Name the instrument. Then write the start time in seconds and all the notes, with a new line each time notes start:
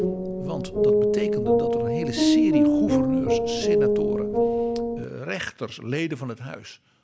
tuba
0.00 F#3
0.74 G#3
1.45 A#3
2.16 D#4
2.51 D4
2.89 C4
3.26 A#3
3.61 G#3
4.33 A#3